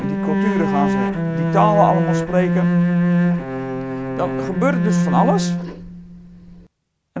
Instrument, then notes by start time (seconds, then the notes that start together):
cello
0.00 G3
1.14 E3
2.27 F3
3.38 C3
4.53 F3